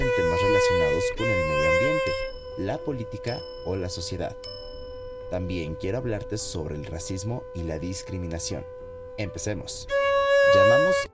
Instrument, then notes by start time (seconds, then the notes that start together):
violin
0.00 B4
1.17 C5
2.30 B4
9.89 C#5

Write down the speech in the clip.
en temas relacionados con el medio ambiente, la política o la sociedad. También quiero hablarte sobre el racismo y la discriminación. Empecemos. Llamamos